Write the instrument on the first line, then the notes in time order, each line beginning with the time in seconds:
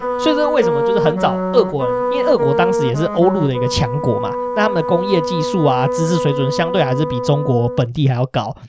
bassoon
0.00 B3
0.60 A#3
1.14 F#3
1.78 B3
2.36 A#3
2.92 G#3
3.19 F#3
3.52 B3